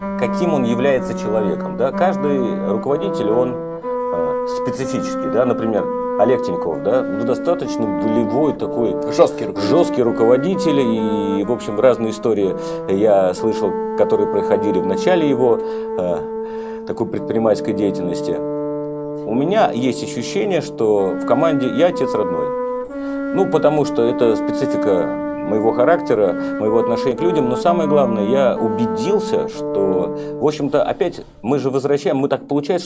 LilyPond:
\new Staff \with { instrumentName = "bassoon" } { \time 4/4 \tempo 4 = 63 g4 fis4 g4 e4 | b4 c'4 b4 cis'4 | d'4 d4 d'8 cis'8 b8 a8 | gis4 e4 a2~ |
a2 d2~ | d2 cis'4 b4 | cis'4 d'2~ d'8 cis'8 | b8 a8 g4 a4 d4 | }